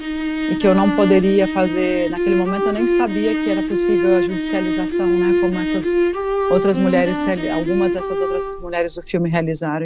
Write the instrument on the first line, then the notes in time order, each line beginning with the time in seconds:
viola
0.00 D#4
0.60 D4
1.22 D#4
2.15 F4
2.45 G4
2.77 F4
3.07 D#4
3.70 F4
4.29 D#4
4.91 F4
5.52 D#4
5.83 F4
6.14 G4
6.72 C4
7.04 D4
7.36 D#4
7.65 F4
7.98 G4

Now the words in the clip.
e que eu não poderia fazer naquele momento eu nem sabia que era possível a judicialização, né? Como essas outras mulheres, algumas dessas outras mulheres do filme realizaram.